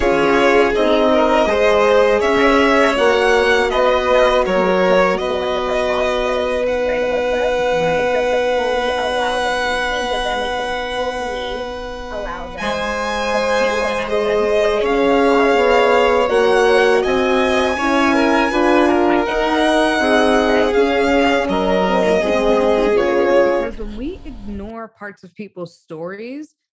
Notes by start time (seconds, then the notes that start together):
0.00 C#4 F4 G#4 C#5
0.75 C4 D#4 D#5
1.12 A#4
1.46 G#3 G#4 C5
2.19 C#4 C#5 E5
2.96 A#3 F#4 F#5
3.70 B3 B4 D#5
4.45 F#3 A#4 C#5
5.17 B3 B4 D#5
6.65 D#4 F#5
12.57 G#3 C5 G#5
14.08 G#4 D#5
14.81 C#4 C#5 F5
15.55 B3
16.28 A#3 F#4 F#5
17.02 C4 D#5 G#5
17.76 C#4 E4 C#5
18.14 A#4
18.51 D4 F4 B4
18.88 A#4
19.25 D#4 F#5
19.99 C4 G#4
20.73 C#4 F5
21.48 F#3 A#4 D#5
21.87 C4
22.03 A#3
22.20 G#3 C4 G#4
22.93 C#3 F4 C#5